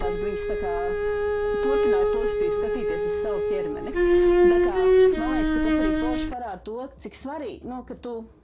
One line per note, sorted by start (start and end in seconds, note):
0.00 3.93 G#4
3.93 4.72 F4
4.73 5.12 F#4
5.12 6.31 D#4